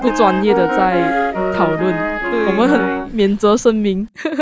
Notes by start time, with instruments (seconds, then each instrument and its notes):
0.00 bassoon G#3, clarinet D#4, oboe C5, flute G#5
0.45 bassoon A#3, clarinet C#4, oboe A#4, flute F#5
0.65 bassoon C4, clarinet D#4
0.88 bassoon C#4, clarinet F4, oboe G#4, flute F5
1.11 clarinet G#4
1.31 bassoon F#3, clarinet F#4, oboe A#4, flute D#5
1.53 clarinet F4
1.73 bassoon G#3, clarinet D#4, oboe G#4
2.19 bassoon C#3, clarinet F4, flute C#5
2.61 bassoon F#3, clarinet C#4, oboe F#4, flute A#4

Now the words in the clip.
不专业的在讨论。对我们很免责声明，